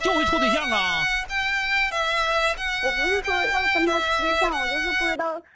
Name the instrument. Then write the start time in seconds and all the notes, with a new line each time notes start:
violin
0.00 E5
0.60 F#5
1.29 G5
1.91 E5
2.57 F#5
3.23 G5
3.86 E5
4.52 F#5